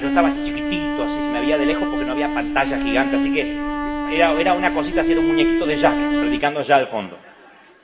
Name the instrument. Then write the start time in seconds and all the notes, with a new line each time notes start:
viola
0.00 C#4
0.35 D4
2.62 C#4
3.40 D4
4.92 E4
5.63 D4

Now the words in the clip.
Yo estaba así chiquitito, así se me veía de lejos porque no había pantalla gigante, así que era, era una cosita así, un muñequito de Jack, predicando allá al fondo.